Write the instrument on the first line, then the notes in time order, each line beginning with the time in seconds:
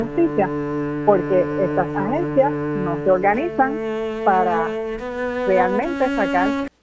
cello
0.00 D3
3.35 A3
4.99 B3
5.83 C#4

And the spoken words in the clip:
Justicia? Porque estas agencias no se organizan para realmente sacar,